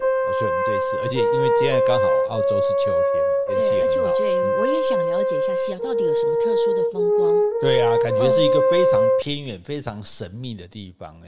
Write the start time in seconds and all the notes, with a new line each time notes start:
0.00 C5
1.15 A#4
1.70 C5
2.31 C#5
3.46 C5
5.78 A#4
6.93 G#4
7.51 A#4
8.08 C5